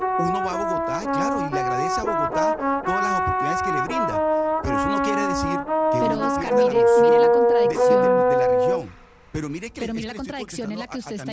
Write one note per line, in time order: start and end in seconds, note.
0.00 0.51 F#4
0.51 1.03 E4
1.03 1.51 C#4
1.51 2.03 F#4
2.05 2.31 E4
2.32 2.57 D#4
2.58 2.84 C#4
2.84 3.88 F#4
3.89 4.11 E4
4.11 4.63 D#4
4.63 5.66 C#4
5.66 6.18 D#4
6.18 6.43 C#4
6.48 6.71 B3
6.71 7.75 A#3
7.77 8.80 B3